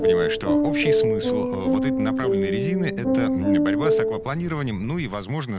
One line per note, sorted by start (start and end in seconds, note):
0.00 0.40 A3
0.45 0.83 D4
0.83 1.23 A3
1.23 1.63 B3
1.63 2.22 C4
2.22 3.02 G3
3.03 3.43 C4
3.43 3.82 D4
3.82 4.22 A3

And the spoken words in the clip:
понимаю, что общий смысл э, вот этой направленной резины– это борьба с аквапланированием, ну и, возможно,